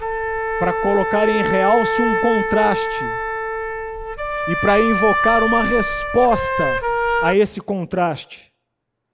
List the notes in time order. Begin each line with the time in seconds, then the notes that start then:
0.00 A4
4.17 D5
6.29 C5
6.81 A#4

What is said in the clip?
para colocar em realce um contraste e para invocar uma resposta a esse contraste.